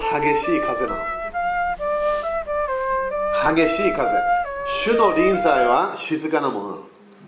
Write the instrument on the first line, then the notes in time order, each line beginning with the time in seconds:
flute
0.01 A4
0.42 D5
0.87 E5
1.32 F5
1.78 D5
2.22 E5
2.45 D5
2.67 C5
3.10 D5
3.55 E5
4.00 F5
4.44 C#5
4.90 D#5
5.32 F5